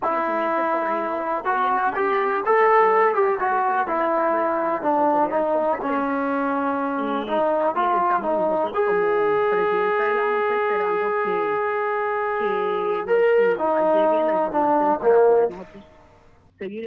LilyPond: \new Staff \with { instrumentName = "trombone" } { \time 4/4 \tempo 4 = 124 e'2. fis'4 | g'4 a'4. g'8 fis'4 | e'2 d'4 dis'4 | cis'2. dis'4 |
f'4 dis'4 gis'2~ | gis'1~ | gis'2. ais'4 | dis'2 d'4 ais4 | }